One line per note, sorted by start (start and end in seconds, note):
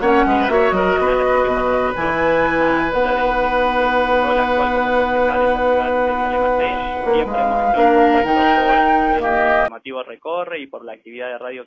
0.00 0.24 A#3
0.00 0.48 C#4
0.00 0.25 C#5
0.00 0.49 F#5
0.25 0.48 G#3
0.25 0.52 B4
0.48 0.71 A#3
0.48 1.93 F#4
0.48 0.75 C#5
0.48 0.70 E5
0.70 0.95 F#3
0.70 0.99 A#4
0.70 1.91 D#5
1.00 1.45 B3
1.00 7.76 B4
1.45 1.93 B2
1.95 2.92 E3
1.95 2.91 E4
1.95 2.92 G#5
2.91 7.03 B3
2.91 7.74 D#4
2.91 7.28 F#5
7.04 7.25 A#3
7.25 7.73 G#3
7.25 8.23 F5
7.75 8.23 A#3
7.75 8.23 D4
7.75 9.21 A#4
8.23 9.68 D#3
8.23 9.18 D#4
8.23 9.20 G5
9.18 9.67 A#3
9.18 9.68 G4
9.18 9.68 D#5